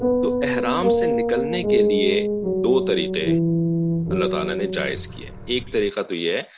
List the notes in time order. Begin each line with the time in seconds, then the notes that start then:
0.00 B3
0.82 A#3
1.62 G#3
2.43 F#3
3.23 E3
4.09 F#3